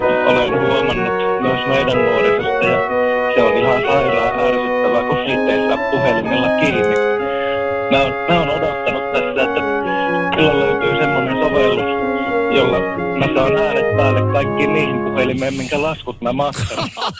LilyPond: <<
  \new Staff \with { instrumentName = "trumpet" } { \time 4/4 \tempo 4 = 125 b'4 cis''2 dis''4 | e''4 fis''8 e''8 dis''4. e''8 | fis''8 e''8 dis''2 gis''4 | a''4 gis''4 fis''4 f''4~ |
f''2.~ f''8 fis''8~ | fis''8 gis''4 fis''4 f''4 dis''8~ | dis''8 f''2 dis''8 f''8 dis''16 fis''16 | dis''4.~ dis''16 cis''2~ cis''16 | }
  \new Staff \with { instrumentName = "horn" } { \time 4/4 fis'4. gis'8 ais'4 b'4~ | b'4 cis''4 b'2 | cis''4 b'2 gis'4 | cis''4 dis''4 c''4 cis''4~ |
cis''1~ | cis''8 b'4 ais'4 f'8 fis'8 gis'8~ | gis'4. ais'4. gis'8 fis'8 | gis'4. fis'8 f'2 | }
  \new Staff \with { instrumentName = "trombone" } { \time 4/4 dis'4 cis'4 fis'2 | gis'4 fis'2 gis'4 | fis'2. dis'4 | e'4 dis'4 gis'2~ |
gis'2.~ gis'8 cis'8~ | cis'2.~ cis'8 dis'8 | c'8 cis'2.~ cis'8~ | cis'8 ais8 c'4 gis2 | }
  \new Staff \with { instrumentName = "tuba" } { \time 4/4 b4 ais4 fis4 b4 | ais8 gis8 ais4 b4 ais8 gis8 | ais4 b2 c'4 | cis'4 c'4 gis4 cis'4~ |
cis'2. b8 ais8 | gis8 fis8 f8 fis8 gis8 ais4 c'8 | gis8 cis'8 c'8 ais8 gis8 fis8 f8 dis8 | gis4 gis,4 cis2 | }
>>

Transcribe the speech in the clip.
olen huomannut myös meidän nuorisosta ja se on ihan sairaan ärsyttävää, kun niitä ei saa puhelimella kiinni. Mä oon, mä oon odottanut tässä, että silloin löytyy semmoinen sovellus, jolla mä saan äänet päälle kaikkiin niihin puhelimeen, minkä laskut mä maksan.